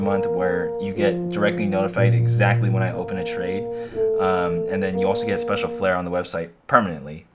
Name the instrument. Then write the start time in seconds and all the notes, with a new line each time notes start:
tuba
0.00 A#3
0.96 F3
1.96 A#2
2.92 A#3
3.93 A3
4.93 A#3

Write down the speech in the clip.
month where you get directly notified exactly when I open a trade. Um, and then you also get a special flair on the website permanently.